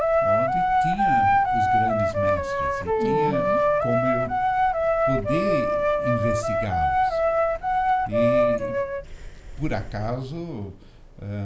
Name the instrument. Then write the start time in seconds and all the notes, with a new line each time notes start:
flute
0.00 E5
0.47 F#5
0.97 G5
1.45 F#5
1.88 E5
2.13 D5
2.36 C#5
2.85 A4
3.31 D5
3.79 E5
4.27 F#5
4.73 E5
5.24 D5
6.42 E5
6.68 F#5
7.10 E5
7.60 F#5
8.11 D5
8.58 C#5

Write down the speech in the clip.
onde tinha os grandes mestres e tinha Uhum. como eu poder investigá-los. E por acaso uh,